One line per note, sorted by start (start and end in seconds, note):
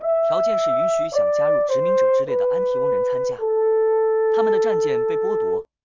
0.00 1.12 E5
1.12 1.69 D5
1.69 2.25 C5
2.27 3.39 B4
3.39 5.65 A4